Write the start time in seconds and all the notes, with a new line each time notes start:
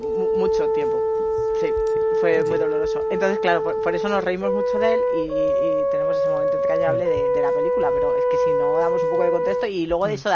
0.00 A4
4.41 B4
5.28 C#5
7.04 B4